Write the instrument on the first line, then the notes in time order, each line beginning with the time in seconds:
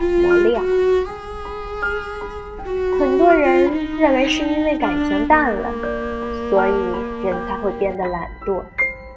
viola
0.00 F4
0.55 F#4
1.05 G#4
2.65 F#4
3.43 F4
3.73 D#4
4.80 D4
5.30 A#3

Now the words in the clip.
磨亮。很多人认为是因为感情淡了，所以人才会变得懒惰，